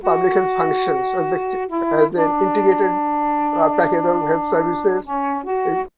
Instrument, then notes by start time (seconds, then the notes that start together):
saxophone
0.02 F#4
1.67 E4
2.12 D4
5.04 C#4
5.43 F#4